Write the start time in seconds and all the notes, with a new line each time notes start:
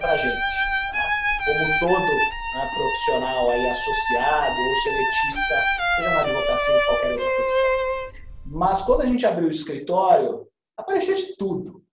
0.00 G5
0.92 G#5
1.39 G5
1.87 A5
2.31 A#5
3.48 A5
4.41 A#5
4.86 A5
5.35 G5
5.78 F5
6.01 E5
6.24 D5
7.17 C5